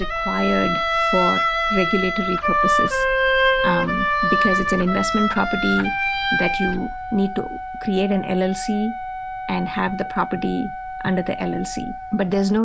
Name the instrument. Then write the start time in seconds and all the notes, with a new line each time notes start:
oboe
0.00 E5
2.41 D5
2.90 C5
3.87 D5
4.86 E5
5.34 F5
5.83 G5
6.76 F#5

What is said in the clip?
required for regulatory purposes um, because it's an investment property that you need to create an LLC and have the property under the LLC. But there's no